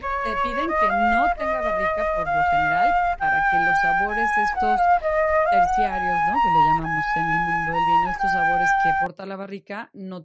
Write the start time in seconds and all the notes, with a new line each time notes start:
0.02 C#5
0.68 D#5
0.89 F5
1.36 D#5
2.25 F5
3.19 G5
4.08 G#5
4.54 F#5
4.77 F5
5.01 D#5
5.45 F5
5.65 F#5
5.89 G#5
6.34 A#5
6.83 G#5
7.72 A#5
8.05 G#5
8.18 G5